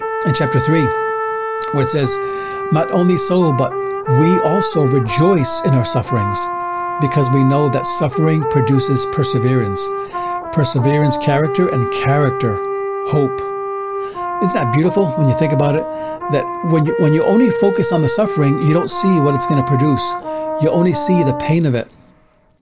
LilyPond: \new Staff \with { instrumentName = "trombone" } { \time 4/4 \tempo 4 = 89 a'2. g'4~ | g'4 f'8 g'8 a'4 g'8 f'8 | e'4 f'2. | g'8 a'8 g'2 f'8 e'8 |
d'4 g'2.~ | g'4 f'4 dis'2 | f'4 ais'2 g'4 | f'2 dis'4 d'4 | }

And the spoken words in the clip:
and chapter 3, where it says, Not only so, but we also rejoice in our sufferings because we know that suffering produces perseverance. Perseverance, character, and character, hope. Isn't that beautiful when you think about it? That when you when you only focus on the suffering, you don't see what it's going to produce. you only see the pain of it,